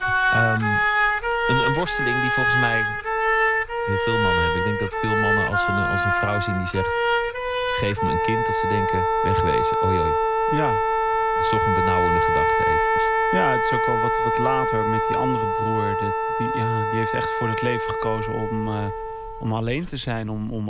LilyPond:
\new Staff \with { instrumentName = "oboe" } { \time 4/4 \tempo 4 = 98 fis'4 gis'4 ais'4 gis'4~ | gis'4 a'4 ais'2 | a'4 f'2 ais'4 | b'4 a'2.~ |
a'1~ | a'1~ | a'1~ | a'1 | }